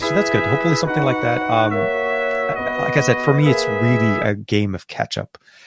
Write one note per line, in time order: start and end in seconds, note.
0.00 0.85 E4
0.00 0.85 G#4
0.00 1.70 B4
0.00 0.86 E5
0.85 1.71 D#4
0.85 3.42 F#4
0.85 1.70 F#5
1.70 2.57 A#3
1.70 2.56 C#5
1.70 2.54 E5
2.54 3.43 B3
2.54 4.25 B4
2.54 3.40 D#5
3.43 3.83 A#3
3.43 4.25 G#4
3.43 4.25 E5
3.83 4.25 G#3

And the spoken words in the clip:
So that's good. Hopefully something like that. Um, like I said, for me, it's really a game of catch up.